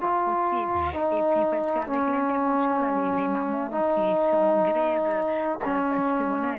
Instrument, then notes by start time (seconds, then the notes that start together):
trombone
0.00 F4
0.93 D#4
1.86 C#4
3.71 D#4
5.64 C#4